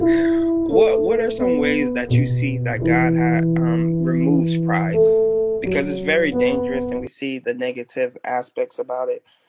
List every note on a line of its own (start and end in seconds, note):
0.00 0.70 E4
0.70 1.38 A3
1.38 2.09 B3
2.09 2.80 B2
2.81 4.92 E3
4.92 5.63 A3
5.64 6.31 F#3
6.31 7.02 B3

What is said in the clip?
what what are some ways that you see that god had um, removes pride? Because it's very dangerous and we see the negative aspects about it.